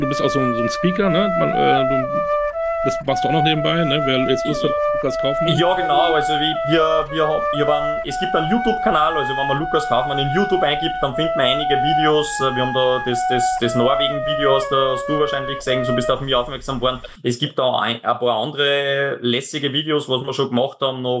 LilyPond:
\new Staff \with { instrumentName = "flute" } { \time 4/4 \tempo 4 = 119 d''2 e''4 fis''8 e''8 | d''4 e''4 fis''4 e''4~ | e''4 d''4 e''4 fis''4~ | fis''4 e''8 d''8 cis''8 d''8 e''4 |
fis''2 gis''4 fis''4~ | fis''2 e''4 fis''4 | gis''2 fis''4 e''4 | dis''4 cis''2 dis''4 | }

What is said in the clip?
Du bist auch so, so ein Speaker, ne? Man, äh, du das machst du auch noch nebenbei, ne? Wer jetzt Lust hat auf Lukas Kaufmann? Ja, genau. Also wie wir, wir, wir waren, es gibt einen YouTube-Kanal, also wenn man Lukas Kaufmann in YouTube eingibt, dann findet man einige Videos. Wir haben da das, das, das Norwegen-Video hast, hast du wahrscheinlich gesehen, so bist du auf mich aufmerksam geworden. Es gibt da ein, ein paar andere lässige Videos, was wir schon gemacht haben, noch